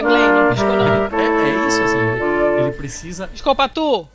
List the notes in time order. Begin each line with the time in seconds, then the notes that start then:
0.00 A#3 D4 F4 D5
0.55 G3 G4 A#4 E5
1.10 A3 E4 A4 C#5
1.63 A2
2.16 D3 F4 D5